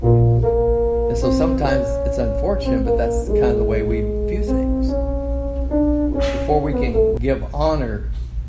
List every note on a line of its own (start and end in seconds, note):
0.02 0.42 A#2
0.42 1.21 A#3
1.21 1.62 C4
1.64 2.65 C#4
2.65 2.85 C4
2.85 3.26 A#3
3.28 4.47 G#3
4.47 4.87 C4
4.87 5.69 C#4
5.70 6.11 D4
6.14 6.72 C#4
6.72 6.92 B3
6.93 7.14 A3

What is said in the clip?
And so sometimes it's unfortunate, but that's kind of the way we view things. Before we can give honor,